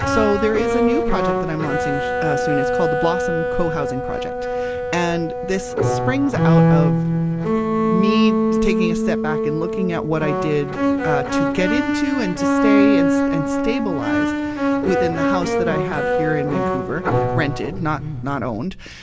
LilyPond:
\new Staff \with { instrumentName = "double bass" } { \time 4/4 \tempo 4 = 109 cis'4 ais4 fis4 b4~ | b1~ | b2~ b8 b,4 e8~ | e4. a2~ a8~ |
a2~ a8 fis4 cis'8 | b8 cis'8 d'4. cis'4.~ | cis'4. d'4 cis'8 b8 cis'8 | ais8 fis8 b4 fis4 b,4 | }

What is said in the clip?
So there is a new project that I'm launching uh, soon. It's called the Blossom Co-housing Project, and this springs out of me taking a step back and looking at what I did uh, to get into and to stay and and stabilize within the house that I have here in Vancouver, rented, not not owned,